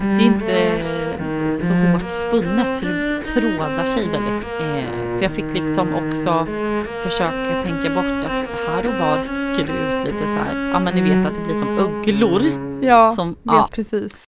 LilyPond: \new Staff \with { instrumentName = "cello" } { \time 4/4 \tempo 4 = 149 g4 a4 ais4 dis4 | f4 ais4 c'4 d'4 | dis'4 c'4 gis4 ais4 | ais,4 dis2. |
gis4 ais4 c'4 cis'4~ | cis'8 c'8 ais4 c'4 cis'4 | c'4 gis4 cis'4 fis4 | gis2 cis2 | }